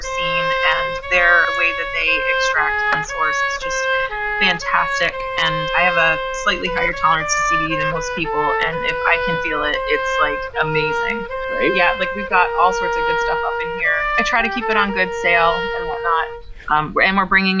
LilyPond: \new Staff \with { instrumentName = "oboe" } { \time 4/4 \tempo 4 = 117 c''2 cis''2 | c''4 gis'4 cis''4 c''4 | gis'4 cis''4 c''2~ | c''4 b'8 cis''8 d''4 c''8 b'8 |
a'4 b'2 c''4~ | c''8 ais'4. c''2 | ais'2. d''4 | g'8 a'8 ais'2. | }